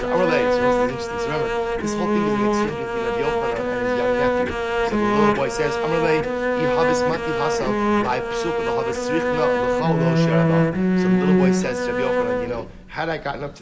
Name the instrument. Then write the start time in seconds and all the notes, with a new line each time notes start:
cello
0.00 B3
0.89 A#3
1.81 G#3
2.68 A#3
3.57 B3
4.49 A#3
4.91 G#3
5.36 A#3
6.24 B3
7.15 A#3
7.65 G#3
8.06 A#3
8.95 B3
9.83 E3
10.73 F#3
11.63 B3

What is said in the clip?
to Amrle. So this is interesting. So remember, this whole thing is an exchange between Rabbi Yochanan and his young nephew. So the little boy says, Amrle, ihavis mati hasam, lai psuk lahavis tzrichna lechal lo So the little boy says to Rabbi Yochanan, you know, had I gotten up to